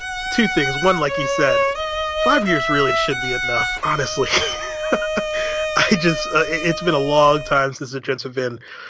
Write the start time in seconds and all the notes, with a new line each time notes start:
0.00 F#5
1.08 C#5
1.75 D#5
2.45 E5
3.10 F#5
3.82 D#5